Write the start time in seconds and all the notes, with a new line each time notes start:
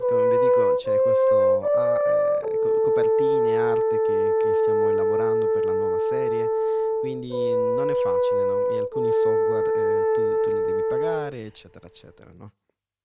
0.00 B4
0.84 C5
1.62 D5
2.43 A4
7.30 B4
8.92 A4